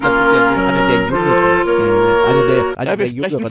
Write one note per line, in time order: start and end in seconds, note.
0.00 0.55 A#3
0.00 1.09 C#4
0.00 0.56 F4
0.00 1.07 A#4
0.55 1.08 F#3
0.55 1.11 A#4
1.08 1.64 F3
1.08 2.21 F4
1.08 1.65 A4
1.08 1.64 C5
1.64 2.74 A#3
1.64 2.75 A#4
1.64 2.75 C#5
2.21 2.75 F#4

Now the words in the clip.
Das ist ja so eine der jüngeren, eine der eine Ja, wir der sprechen jüngeren.